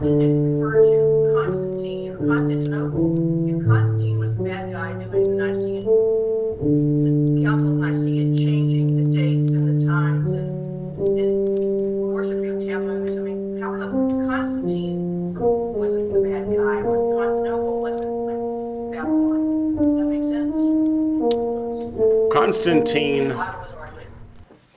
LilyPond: \new Staff \with { instrumentName = "tuba" } { \time 4/4 \tempo 4 = 82 d4 a4 fis4 d4 | e4 a,4 fis4 g4 | a4 d2.~ | d2 fis4 g4~ |
g2. c'4 | f4 ais8 gis8 g8 gis8 ais4~ | ais2 dis'4 d'4 | dis'4 ais4 a4 ais4 | }